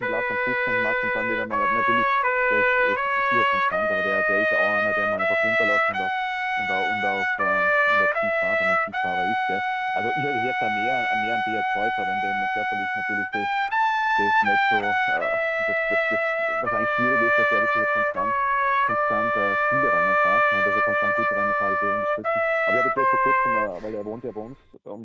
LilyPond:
\new Staff \with { instrumentName = "trumpet" } { \time 4/4 \tempo 4 = 81 b'2 cis''4 b'4 | cis''4 dis''2 e''4 | fis''2 d''4 e''4 | fis''1~ |
fis''2 g''8 a''4 g''8 | fis''8 e''2 d''4.~ | d''8 cis''4 d''2~ d''8~ | d''2 e''4 c''4 | }